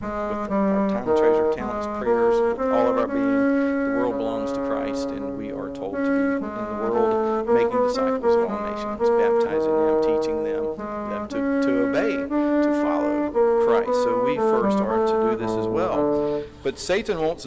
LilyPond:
\new Staff \with { instrumentName = "bassoon" } { \time 4/4 \tempo 4 = 117 gis4 g4 dis4 gis4 | ais4 c'4 cis'2 | cis2.~ cis8 cis'8~ | cis'8 gis4 a4 ais8 b8 c'8 |
ais8 gis4 ais4 dis4.~ | dis4 gis4 cis'2 | d'2 ais4 b4 | a8 g8 a4 a,4 d4 | }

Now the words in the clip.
with our time, treasure, talents, prayers, with all of our being. The world belongs to Christ, and we are told to be in the world making disciples of all nations, baptizing them, teaching them, them to, to obey, to follow Christ. So we first are to do this as well. But Satan wants